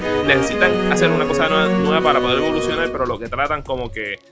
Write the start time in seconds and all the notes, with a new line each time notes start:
0.00 B3 D#4 G#4 D#5
0.23 A#3 C#4 G4
0.48 G#3 B3 G#4
0.74 F#3
0.98 E3 C#5
1.24 C#3
1.48 F#3 A#3 F#4
1.98 B2 B3 D#5
2.47 A#3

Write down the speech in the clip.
necesitan hacer una cosa nueva, nueva para poder evolucionar, pero lo que tratan como que